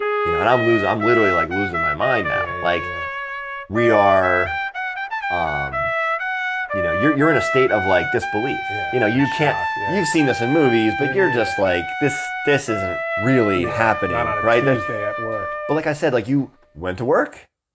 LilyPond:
\new Staff \with { instrumentName = "trumpet" } { \time 4/4 \tempo 4 = 121 gis'4 dis''4 e''4 fis''8 e''8 | dis''8 d''8 cis''2~ cis''8 d''8~ | d''8 e''8 g''8 fis''8 g''16 a''16 g''8 fis''8 e''8~ | e''8 fis''4 d''4 e''4 fis''8~ |
fis''8 g''2 a''4.~ | a''8 g''2 a''8 g''8 fis''8~ | fis''4. e''2 d''8~ | d''1 | }